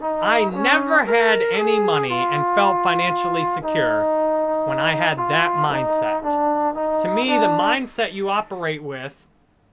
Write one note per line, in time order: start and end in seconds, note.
0.00 0.52 D#4
0.52 1.04 C#4
1.06 1.57 A#4
1.57 2.09 G#4
2.09 3.62 F4
3.62 5.17 D#4
5.17 5.68 F4
5.72 6.22 D#4
6.22 6.74 D4
6.74 7.26 D#4
7.26 7.78 D4